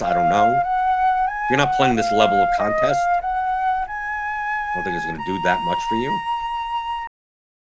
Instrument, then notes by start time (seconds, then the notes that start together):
flute
0.00 F5
0.63 F#5
1.26 G#5
1.60 F#5
1.95 F5
2.58 D#5
2.88 F5
3.21 F#5
3.87 G#5
5.17 A#5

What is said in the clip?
I don't know. If you're not playing this level of contest, I don't think it's going to do that much for you.